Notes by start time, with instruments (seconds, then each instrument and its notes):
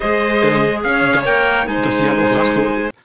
0.00 cello G#3, clarinet G#4, violin C5, trumpet D#5
0.82 cello C#4, violin C#5, trumpet F5
1.24 cello A#3, clarinet A#4, trumpet G5
1.65 cello G#3, clarinet D#4, violin C5, trumpet G#5